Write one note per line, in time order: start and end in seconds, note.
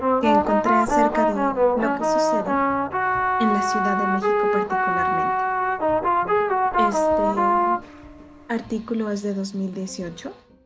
0.00 0.22 C4
0.22 0.45 D4
0.47 0.65 D#4
0.65 0.87 F4
0.89 1.12 D4
1.13 1.35 D#4
1.35 1.55 C#4
1.55 1.77 B3
1.80 2.00 C#4
2.00 2.45 D#4
2.46 2.91 C#4
2.91 4.22 F#4
4.22 4.66 G#4
4.69 5.80 F#4
5.80 6.02 D#4
6.03 6.25 F4
6.27 6.49 G#4
6.49 6.71 F#4
6.74 6.92 F4
6.92 7.36 D#4
7.36 7.81 F4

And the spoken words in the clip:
que encontré acerca de lo que sucede en la Ciudad de México particularmente. Este artículo es de 2018,